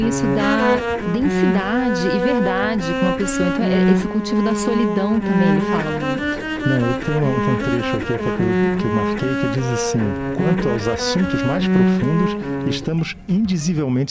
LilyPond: \new Staff \with { instrumentName = "cello" } { \time 4/4 \tempo 4 = 150 cis4 cis'8 b8 ais8 gis8 fis4 | b2. c'4 | cis'4 fis4 gis2~ | gis4 g4 gis8 ais8 c'8 d'8 |
dis'8 d'8 c'8 ais8 gis4 cis'8 c'8 | ais8 gis8 fis4 gis4 cis'4 | ais4 cis4 fis8 gis8 ais8 b8 | cis'4 fis4 gis4 cis4 | }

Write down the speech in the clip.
isso dá densidade e verdade para uma pessoa. Então, é, esse cultivo da solidão também ele fala muito. Não, ele tem, uma, tem um trecho aqui até que eu, que eu marquei que diz assim: quanto aos assuntos mais profundos, estamos indizivelmente